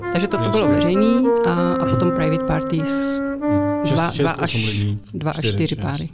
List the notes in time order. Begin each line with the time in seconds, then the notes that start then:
0.00 F4
0.29 E4
0.60 D4
0.93 C4
1.22 A#3
1.53 C4
2.76 C#4
3.39 D4